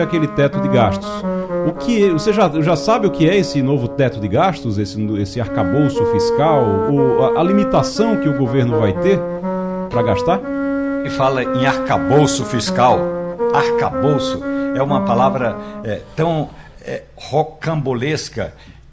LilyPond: \new Staff \with { instrumentName = "bassoon" } { \time 4/4 \tempo 4 = 121 gis4 g4 gis8 fis8 f8 cis8 | gis4 cis2.~ | cis2. cis'4 | ais4 a4 ais4 c'4 |
cis'4 cis8 dis8 f4 fis4 | b4 cis'2 c'4 | cis'4 gis8 fis8 f4 ais4 | c'4 cis'4 g4 gis4 | }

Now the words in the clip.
aquele teto de gastos. O que você já, já sabe o que é esse novo teto de gastos, esse, esse arcabouço fiscal, a, a limitação que o governo vai ter para gastar? E fala em arcabouço fiscal. Arcabouço é uma palavra é, tão é, rocambolesca